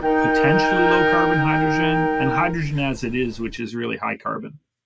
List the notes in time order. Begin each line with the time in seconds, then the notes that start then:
0.00 D#3 D#4 A#4 G5